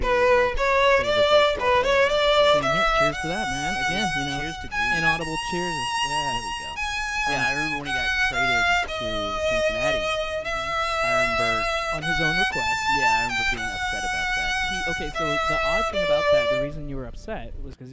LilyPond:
\new Staff \with { instrumentName = "violin" } { \time 4/4 \tempo 4 = 115 b'4 cis''4 d''4 b'8 cis''8 | d''4 e''4 fis''2~ | fis''4 gis''4 ais''2~ | ais''4 gis''2 fis''4 |
f''4 dis''2. | e''2. fis''4 | a''4. g''8 fis''2~ | fis''4 e''4. d''4. | }